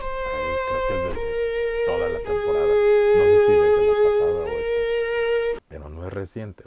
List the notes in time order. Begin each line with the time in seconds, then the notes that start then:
0.00 C5
1.15 A#4
2.25 G#4
4.46 A#4